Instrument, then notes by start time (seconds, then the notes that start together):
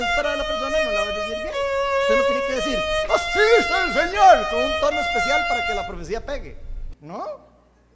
violin
0.00 F5
0.23 D#5
1.52 C#5
2.56 D#5
3.09 F5
4.14 D#5
4.90 F5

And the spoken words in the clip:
es para la persona, no la va a recibir bien. Usted no tiene que decir, así es el Señor, con un tono especial para que la profecía pegue. No.